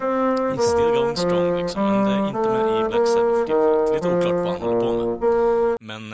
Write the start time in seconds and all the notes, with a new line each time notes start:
0.00 C4
0.56 A#3
1.15 F3
1.75 G3
2.32 A3
2.91 A#3
3.46 D#3
4.00 F3
4.59 A#2
5.20 A#3